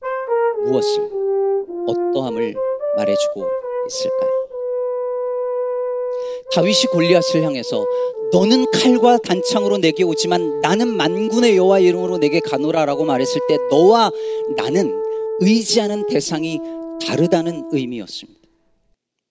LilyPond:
\new Staff \with { instrumentName = "horn" } { \time 4/4 \tempo 4 = 107 c''8 ais'8 gis'4 g'4 f'4 | ais'8 c''8 d''4 c''8 b'8 c''4 | b'2.~ b'8 c''8~ | c''4. b'4 a'4.~ |
a'8 b'4 a'2~ a'8~ | a'2. b'4~ | b'4 a'2. | gis'4 e'2. | }